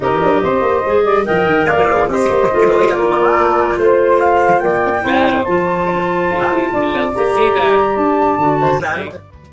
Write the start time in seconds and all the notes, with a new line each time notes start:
0.00 D#4 G4 A#4 D#5
0.21 D4
0.42 C4 C5
0.61 A#3
0.85 G#3 G#4
1.04 G3 D5
1.24 F3 A#4 D#5 G5
1.44 D#3
1.66 A#3 D5 F5
1.90 G#4
2.08 C4 G4 C5 D#5
2.29 A#3
2.50 A3 F4
2.90 A#3 A#4 D5
3.77 A3 C5
4.20 F5
4.59 A#3 D5 G5
5.00 C4 E4 C5
5.44 F3 F4 A5
6.30 F4
6.50 E4
6.72 D4 D5
6.93 C4
7.14 A#3 G4 A#5
7.33 A3
7.57 G3
7.96 D4 A5
8.37 D3 F#4
8.59 C5